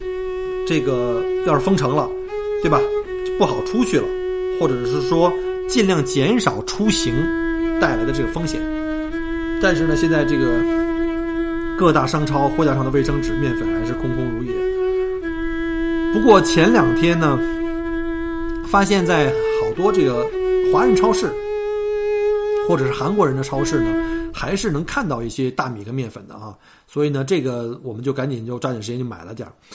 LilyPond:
\new Staff \with { instrumentName = "viola" } { \time 4/4 \tempo 4 = 79 fis'2. gis'4 | fis'1~ | fis'4 e'2 dis'4 | e'1 |
dis'4 e'2 fis'4 | e'1~ | e'4 a'4 fis'8 a'16 fis'4~ fis'16 | gis'2. e'4 | }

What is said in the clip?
这个要是封城了，对吧？不好出去了，或者是说尽量减少出行带来的这个风险。但是呢，现在这个各大商超货架上的卫生纸、面粉还是空空如也。不过前两天呢，发现在好多这个华人超市。或者是韩国人的超市呢，还是能看到一些大米跟面粉的啊，所以呢，这个我们就赶紧就抓紧时间就买了点